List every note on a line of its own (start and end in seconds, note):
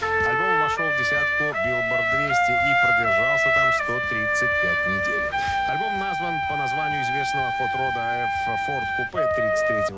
0.01 0.76 A4
0.76 1.52 D5
1.53 2.28 E5
2.28 3.04 F5
3.04 3.78 E5
3.78 5.30 D5
5.31 9.11 G5
9.14 9.89 D#5